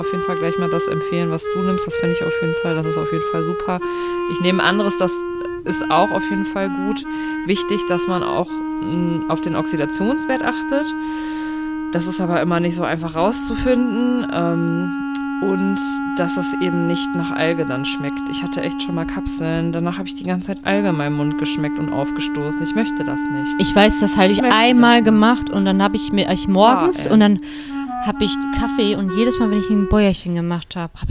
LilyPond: \new Staff \with { instrumentName = "clarinet" } { \time 4/4 \tempo 4 = 64 g'4. gis'8 ais'4 gis'4 | f'2 dis'4 cis'8 dis'8 | f'4 dis'2.~ | dis'2 cis'2~ |
cis'1~ | cis'2 d'2~ | d'1~ | d'4. cis'16 b16 cis'4 fis'4 | }